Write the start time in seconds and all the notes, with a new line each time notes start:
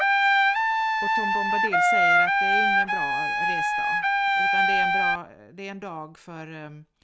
0.00 G5
0.54 A5
1.71 F5
2.27 G5
2.87 G#5
4.02 G5